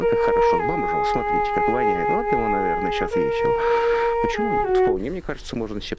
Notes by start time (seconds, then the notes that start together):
0.00 A#4
0.59 G#4
3.11 A#4
4.34 G#4
4.64 F#4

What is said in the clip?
Ну, как хорошо, с бомжом, смотрите, как воняет. Вот ему, наверное, сейчас весело. Почему нет? Вполне, мне кажется, можно себе.